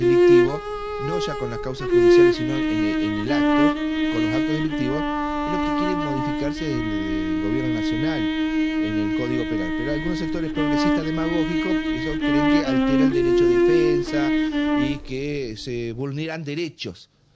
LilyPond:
\new Staff \with { instrumentName = "viola" } { \time 4/4 \tempo 4 = 128 f'4 gis'2~ gis'8. fis'16 | f'4 dis'2 d'4 | dis'2 d'2~ | d'2 dis'2~ |
dis'1~ | dis'2~ dis'8 d'4 dis'8~ | dis'2 d'4 c'4 | f'2 dis'4 d'4 | }